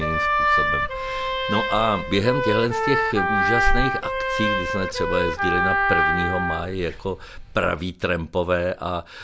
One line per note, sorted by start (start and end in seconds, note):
0.00 0.89 D5
0.89 2.23 C5
2.23 2.68 B4
2.70 3.14 A4
3.14 4.02 G4
4.02 4.91 C5
4.94 5.36 B4
5.36 6.71 G4